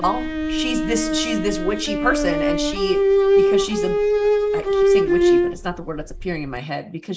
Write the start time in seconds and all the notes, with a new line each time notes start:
0.00 D#4
1.85 D4
2.74 G4
3.70 G#4
4.64 G4
5.06 F4